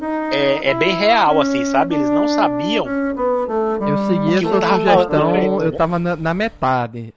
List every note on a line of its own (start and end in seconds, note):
0.00 0.63 D#4
0.66 1.25 E4
1.25 1.88 C#4
1.88 2.83 D4
2.83 3.15 C#4
3.15 3.47 B3
3.47 3.78 A3
3.78 4.42 G3
4.42 5.05 A3
5.07 5.70 D3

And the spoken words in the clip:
é, é, bem real, assim, sabe? Eles não sabiam. Eu segui a sua sugestão, eu né? tava na, na, metade.